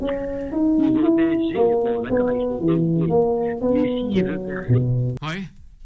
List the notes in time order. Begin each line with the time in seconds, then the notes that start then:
0.00 C#4
0.51 D#4
1.02 E4
1.55 A#3
2.09 B3
2.60 E3
3.09 A#3
3.60 B3
4.14 F#3
4.68 B2